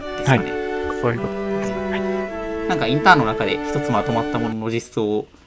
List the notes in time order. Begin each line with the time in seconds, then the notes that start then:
0.00 D4 F#4 D5 F#5
0.30 A4
1.13 G3 G4 B4 E5
1.70 F#4
2.26 A3 E4 A4
3.40 D4 F#5